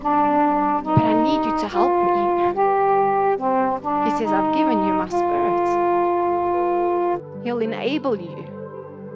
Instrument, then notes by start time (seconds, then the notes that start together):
saxophone
0.02 D4
0.82 D#4
1.71 F4
2.54 G4
3.37 C4
3.81 D4
4.22 D#4
5.06 F4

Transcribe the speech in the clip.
But I need you to help me. He says, I've given you my spirit. He'll enable you.